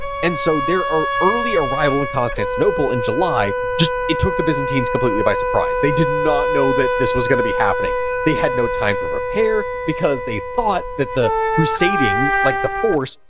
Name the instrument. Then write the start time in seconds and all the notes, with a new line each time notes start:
oboe
0.00 C#5
2.36 B4
11.21 A4
11.79 G4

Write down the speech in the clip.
And so their early arrival in Constantinople in July just it took the Byzantines completely by surprise. They did not know that this was going to be happening. They had no time to prepare because they thought that the crusading, like the force,